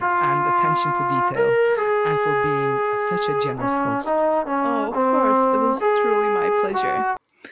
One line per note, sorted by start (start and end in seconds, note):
0.00 1.35 F4
1.35 1.77 A#4
1.77 3.56 G#4
3.60 4.05 C#4
4.05 4.46 D#4
4.46 4.90 C#4
4.94 5.80 C4
5.80 6.70 G#4
6.73 7.17 F#4